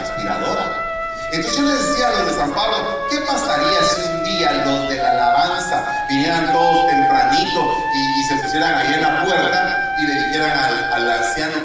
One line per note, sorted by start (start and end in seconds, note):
0.00 1.46 E5
1.46 2.45 D5
2.47 3.46 C#5
3.46 3.94 D5
3.94 4.94 E5
4.97 5.46 F5
5.47 6.45 G#5
6.45 7.43 G5
7.43 8.41 A5
8.41 11.39 G5